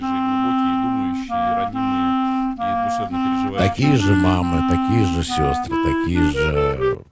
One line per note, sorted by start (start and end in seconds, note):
0.00 1.28 C4
1.28 1.70 A#3
1.72 2.56 C4
2.56 3.09 A#3
3.09 3.52 C4
3.53 3.74 A#3
3.79 3.98 C4
3.98 4.38 D4
4.38 5.24 C4
5.26 5.67 B3
5.67 6.10 E4
6.11 6.33 D4
6.33 6.53 A#4
6.53 6.74 A4
6.78 6.95 G4